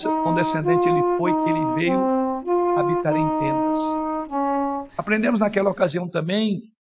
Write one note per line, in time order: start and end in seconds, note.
0.00 0.61 D#4
0.61 1.21 F4
1.21 1.82 D#4
1.82 2.43 C4
2.43 3.04 F4
3.04 4.26 D#4
4.26 4.87 C#4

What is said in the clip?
condescendente ele foi que ele veio habitar em tendas. Aprendemos naquela ocasião também